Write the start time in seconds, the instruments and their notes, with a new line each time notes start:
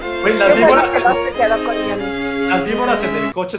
0.00 cello A3, viola F4, violin C5 F5
0.67 cello A#3, violin A#4 C#5
1.31 cello C4, viola D#4, violin G#4 D#5
1.97 viola C#4, cello C#4, violin F5
2.65 cello G#3, viola B3, violin D#5
2.99 viola C#4, violin E5